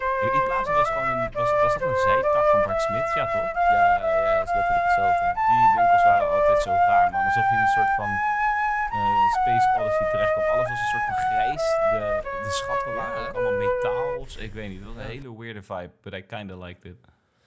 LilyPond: \new Staff \with { instrumentName = "flute" } { \time 4/4 \tempo 4 = 135 c''4. d''8 e''4 d''4 | c''4 d''4 e''2 | f''4 e''4 f''2 | a''4 f''4 d''4 f''4 |
g''2 gis''2 | ais''4 fis''4 dis''2 | gis''4 fis''4 e''4 dis''8 cis''8~ | cis''2 b'2 | }